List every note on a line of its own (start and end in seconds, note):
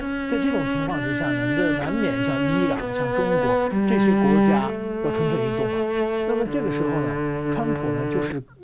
0.00 0.90 C#4
0.90 1.82 D4
1.84 2.77 C#4
2.79 3.70 B3
3.70 4.61 G3
4.61 6.45 A3
6.45 8.30 D3